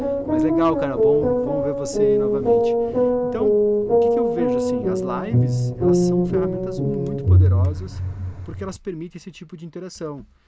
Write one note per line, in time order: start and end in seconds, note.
0.00 0.24 C#4
0.28 0.48 D#4
0.48 0.72 E4
0.72 0.96 C#4
0.96 1.21 A3
1.22 1.46 B3
1.46 1.93 C#4
1.93 2.42 G#3
2.45 2.93 A#3
2.93 3.38 B3
3.38 3.86 G#3
3.89 4.37 A#3
4.37 4.83 B3
4.83 5.31 F#3
5.32 5.80 B2
5.80 6.28 F3
6.31 6.77 F#3
6.77 7.24 C#3
7.24 7.72 F#2